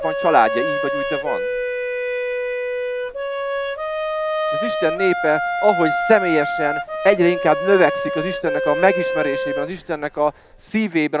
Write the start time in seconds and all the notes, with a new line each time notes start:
0.00 C#5
1.24 B4
3.14 C#5
3.76 D#5
4.97 F5
6.87 D#5
7.18 C#5
8.43 C5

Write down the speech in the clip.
van családja, így vagy úgy, de van. És az Isten népe, ahogy személyesen egyre inkább növekszik az Istennek a megismerésében, az Istennek a szívében,